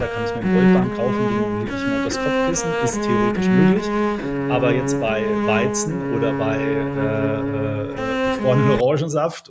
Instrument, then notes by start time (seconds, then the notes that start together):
cello
0.00 A#3
0.43 F#3
0.82 G#3
1.69 C#4
2.12 C4
2.54 A#3
2.92 G#3
3.36 F#3
3.76 G#3
4.22 C#3
5.06 G#3
5.88 C#3
7.97 C4
8.38 G#3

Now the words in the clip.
da kann ich mir einen Goldbahn kaufen, den lege ich mir unter das Kopfkissen, ist theoretisch möglich. Aber jetzt bei Weizen oder bei äh, äh, gefrorenen Orangensaft